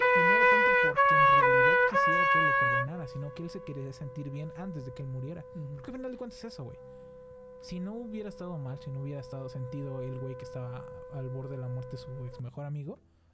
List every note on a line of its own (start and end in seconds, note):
0.00 0.94 B4
0.95 1.41 C#5
1.41 1.89 B4
1.93 2.87 C#5
2.87 12.39 B4